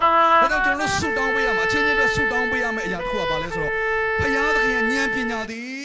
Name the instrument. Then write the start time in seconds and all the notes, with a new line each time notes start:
oboe
0.00 E4
0.49 F#4
0.78 G4
1.01 A4
2.98 B4
3.50 A4